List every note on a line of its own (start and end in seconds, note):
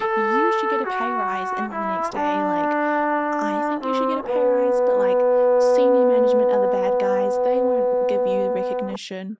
0.00 0.85 A4
0.85 1.70 F#4
1.70 2.13 E4
2.15 3.80 D4
3.80 4.23 C4
4.26 8.94 B3